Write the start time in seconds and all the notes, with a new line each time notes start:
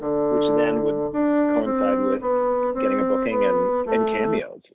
0.00 D3
1.12 D4
1.64 C4
2.21 B3
2.74 C4
3.30 B3
3.85 A3